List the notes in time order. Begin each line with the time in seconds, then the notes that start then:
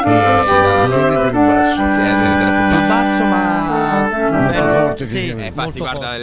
0.00 D4 A4 D5 F5
0.24 C4
0.46 B3 G4 G5
0.66 F5
0.88 C4 C5 E5
1.14 B4
1.32 D4 A4 F#5
1.75 G3 B4 G5
3.65 A3 F#5
3.71 A4
3.89 G3
4.10 A3 C#4 E5
4.31 G2 G4
4.52 D3 A3 F#4 D5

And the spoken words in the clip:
E Beh, sì, era, no, notevolmente più basso sì, era più Più basso. basso, ma Molto bello- forte sì. Eh, infatti, molto guarda forte.